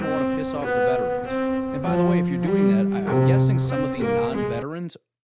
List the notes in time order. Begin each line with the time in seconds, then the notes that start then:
0.00 C4
0.63 B3
1.25 C4
1.85 F3
2.46 G3
3.10 C3
3.69 C4
4.02 A#3
4.33 G#3